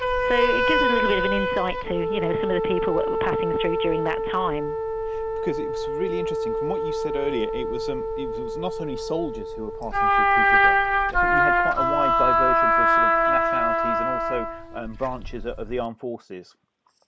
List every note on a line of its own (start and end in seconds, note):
0.00 1.84 B4
1.84 9.88 A4
9.92 11.13 G4
11.13 11.74 F4
11.74 14.84 E4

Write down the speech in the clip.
So it gives us a little bit of an insight to, you know, some of the people that were passing through during that time because it was really interesting. From what you said earlier, it was um, it was not only soldiers who were passing through Peterborough. I think you had quite a wide divergence of sort of nationalities and also um, branches of the armed forces.